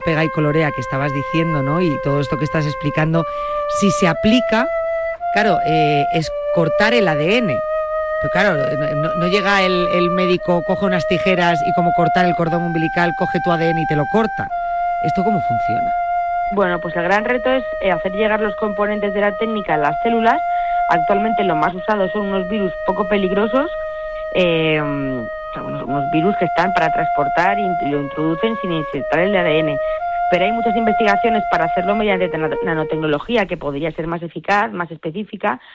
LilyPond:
\new Staff \with { instrumentName = "flute" } { \time 4/4 \tempo 4 = 58 c''2. d''4 | e''4 f''4 d''4 dis''4~ | dis''4 d''4 dis''4 f''4 | g''2 f''2 |
dis''2. f''4~ | f''4 dis''2.~ | dis''4 f''2 cis''4 | dis''4 f''2 ais'4 | }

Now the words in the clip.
pega y colorea que estabas diciendo, ¿no? Y todo esto que estás explicando, si se aplica, claro, eh, es cortar el ADN. Pero claro, no, llega el, el, médico, coge unas tijeras y como cortar el cordón umbilical, coge tu ADN y te lo corta. ¿Esto cómo funciona? Bueno, pues el gran reto es eh, hacer llegar los componentes de la técnica a las células Actualmente lo más usado son unos virus poco peligrosos, eh, unos, virus que están para transportar y lo introducen sin insertar el ADN. Pero hay muchas investigaciones para hacerlo mediante nanotecnología que podría ser más eficaz, más específica.